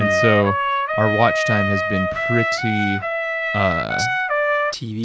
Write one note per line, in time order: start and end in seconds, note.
0.00 0.43 D#5
0.44 0.87 C#5
0.87 2.14 D#5
2.14 2.57 E5
2.57 3.00 F#5
3.01 3.87 E5
3.88 4.29 F#5
4.29 4.72 D5